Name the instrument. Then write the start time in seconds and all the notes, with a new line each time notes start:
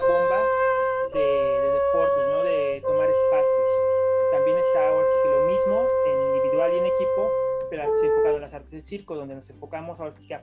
horn
0.00 C5
1.12 C#5
2.83 C5
7.83 A4